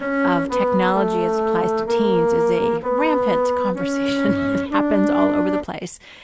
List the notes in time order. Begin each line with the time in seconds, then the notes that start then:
0.00 C#4
0.49 B3
0.93 A3
1.86 A#3
2.82 B3
3.74 C#4
4.70 D4